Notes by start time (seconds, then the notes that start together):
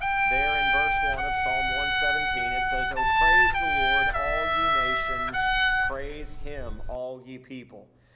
0.00 G5
1.17 F#5
2.95 A5
3.54 G5
4.13 E5
5.32 F#5